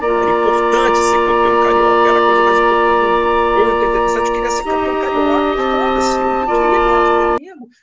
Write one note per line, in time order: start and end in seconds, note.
0.00 4.62 A#3
0.00 4.64 F4
0.00 4.62 D5
0.00 5.54 A#5
4.64 5.11 D#4
4.64 6.47 G4
4.64 6.46 D#5
5.12 5.56 D4
5.56 6.48 C4
5.56 7.38 A5
6.46 7.38 A#3
6.46 7.38 F4
6.46 7.38 D5